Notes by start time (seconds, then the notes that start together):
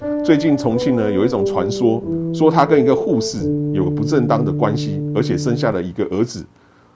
0.01 D4
0.69 B3
1.35 G3
2.03 E3
2.66 A3
3.39 D3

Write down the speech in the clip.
最近重庆呢有一种传说，说他跟一个护士有个不正当的关系，而且生下了一个儿子。